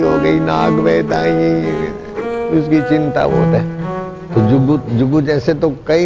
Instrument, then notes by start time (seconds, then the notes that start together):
double bass
0.00 C#4
0.55 A3
1.13 B3
1.63 G#3
2.20 A#3
2.73 B3
3.29 E3
3.82 F#3
4.33 B2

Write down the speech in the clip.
हो गई नाग बहता उसकी चिंता बहुत है। तो जुगू जुगू जैसे तो कई